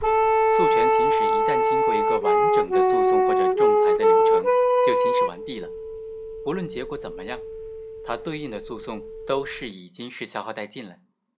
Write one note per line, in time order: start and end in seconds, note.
0.01 2.20 A4
2.20 2.64 G#4
2.67 3.54 F#4
3.54 3.97 G#4
3.97 4.42 A4
4.43 5.30 B4
5.30 9.71 A4